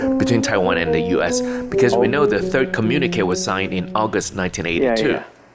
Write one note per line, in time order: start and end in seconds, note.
0.00 0.41 C4
0.41 0.63 C#4
0.63 0.84 B3
0.84 1.27 A#3
1.27 1.70 B3
1.71 2.15 G3
2.15 2.37 G#3
2.39 2.83 F#3
2.83 3.25 F3
3.25 4.13 F#3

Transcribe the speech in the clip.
between Taiwan and the US? Because oh. we know the third communique was signed in August 1982. Yeah, yeah.